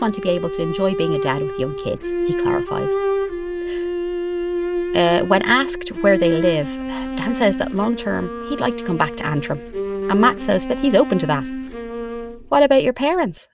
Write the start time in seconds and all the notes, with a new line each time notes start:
0.00 G4
2.01 F4
2.66 G4
3.28 F4
5.95 E4
6.60 C4
7.78 A#3
9.73 G3
10.37 C4
11.72 A#3